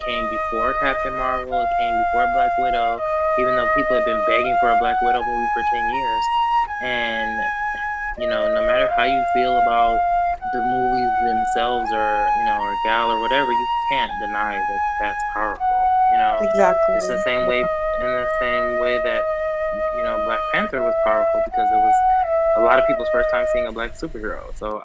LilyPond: \new Staff \with { instrumentName = "flute" } { \time 4/4 \tempo 4 = 81 dis''2 f''2 | dis''2 f''8 fis''8 gis''4 | ais''4 gis''2 dis''4 | f''2 fis''2 |
gis''4 ais''2 gis''4~ | gis''4 fis''4 e''4 dis''4~ | dis''1 | e''4 fis''4 e''4 dis''4 | }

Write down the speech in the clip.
came before Captain Marvel. It came before Black Widow. Even though people have been begging for a Black Widow movie for ten years, and you know, no matter how you feel about the movies themselves, or you know, or Gal or whatever, you can't deny that that's powerful. You know, Exactly. it's the same way in the same way that you know Black Panther was powerful because it was a lot of people's first time seeing a black superhero. So